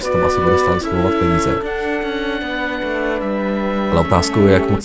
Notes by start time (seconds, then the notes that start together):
0.00 B3 F#4 B4 D5
0.80 C#4 E4 A4 E5
1.62 D4 F#5
2.02 C#4
2.41 B3 B4
2.83 A3
3.20 G3 E5
4.01 A3 C#4 A4
4.39 G4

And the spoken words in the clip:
si tam asi bude stále schovávat peníze. Ale otázkou je, jak moc